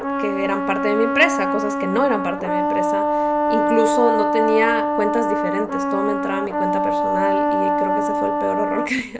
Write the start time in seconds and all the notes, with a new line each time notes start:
0.00 C#4
2.44 D4
5.68 C#4
6.49 D4